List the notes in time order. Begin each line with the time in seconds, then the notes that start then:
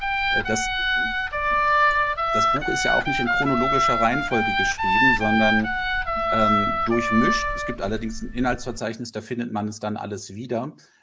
0.00 G5
0.44 F#5
1.31 D5
2.16 E5
2.60 F#5
3.04 G5
3.25 F5
3.45 E5
4.11 F5
4.30 G5
4.77 A5
5.20 G5
5.63 F#5
6.05 E5
6.89 D5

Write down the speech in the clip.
äh, das, das Buch ist ja auch nicht in chronologischer Reihenfolge geschrieben, sondern ähm, durchmischt. Es gibt allerdings ein Inhaltsverzeichnis, da findet man es dann alles wieder.